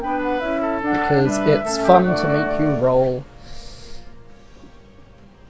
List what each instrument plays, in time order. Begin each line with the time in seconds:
0.00 bassoon B3, clarinet D4, oboe B4, flute G5
0.22 flute F#5
0.39 bassoon C#4, clarinet E4, flute E5
0.61 oboe A4
0.81 bassoon D4, clarinet D4, flute F#5
1.24 bassoon G3, oboe B4, flute E5
1.63 bassoon A3, clarinet C#4, oboe A4
1.83 oboe G4
2.03 bassoon D3, clarinet A3, oboe F#4, flute D5